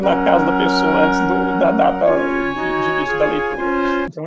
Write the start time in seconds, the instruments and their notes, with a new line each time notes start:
0.00 bassoon F#3, clarinet C#4, oboe A#4, flute F#5
2.03 bassoon C#4, clarinet F4, oboe C#5, flute G#5
2.55 bassoon D#4, clarinet F#4
3.05 bassoon F4, clarinet G#4
3.56 bassoon C#4, clarinet F4, oboe C5